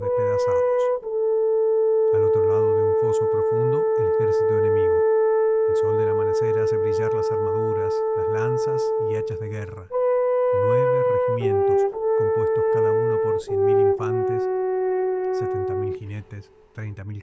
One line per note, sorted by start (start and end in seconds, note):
0.00 1.02 B4
1.02 9.90 A4
9.90 11.40 B4
11.40 11.91 G4
11.92 13.45 A4
13.47 13.97 G4
13.97 16.01 F#4